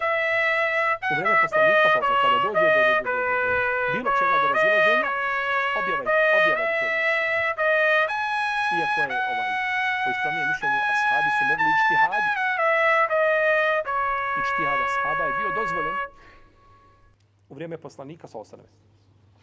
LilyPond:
\new Staff \with { instrumentName = "trumpet" } { \time 4/4 \tempo 4 = 119 e''2 fis''8 e''8 dis''4 | cis''4 dis''4 b'2 | cis''4 dis''4 cis''2 | dis''4 e''2 dis''4 |
gis''2 fis''2~ | fis''4 gis''2 a''4 | gis''8 fis''8 e''4 dis''4. cis''8~ | cis''1 | }